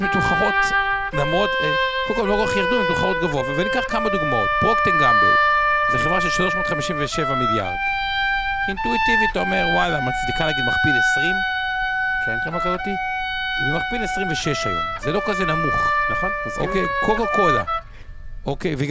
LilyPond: \new Staff \with { instrumentName = "oboe" } { \time 4/4 \tempo 4 = 108 g'2 c''2 | b'2 c''4 d''4~ | d''1~ | d''8. e''4 g''2 a''16~ |
a''8. g''4 fis''2~ fis''16~ | fis''2~ fis''8 e''8 fis''4~ | fis''2 e''4 d''4~ | d''2 cis''4 d''8. e''16 | }